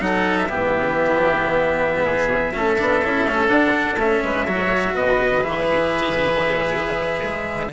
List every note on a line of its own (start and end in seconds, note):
0.00 0.48 F#3
0.00 0.48 D#4
0.00 0.49 A4
0.00 0.38 F#5
0.38 3.48 E5
0.48 2.54 E3
0.48 2.52 B3
0.48 2.04 G4
2.04 2.52 G#4
2.53 2.79 A3
2.53 2.77 C#4
2.53 4.24 A4
2.78 3.04 B3
2.78 3.02 D4
3.04 3.26 C#4
3.04 3.27 E4
3.26 3.48 A3
3.26 3.48 C#4
3.48 3.96 D4
3.48 3.96 F#5
3.96 4.20 A3
3.96 4.47 C#4
3.96 4.95 E5
4.23 4.47 G#3
4.23 4.45 B4
4.45 4.94 F#3
4.45 5.41 F#4
4.45 4.93 C#5
4.94 5.42 B3
4.94 7.69 B4
4.94 5.43 D#5
5.41 7.22 E3
5.41 7.69 G#4
5.41 7.69 E5
7.22 7.69 G#3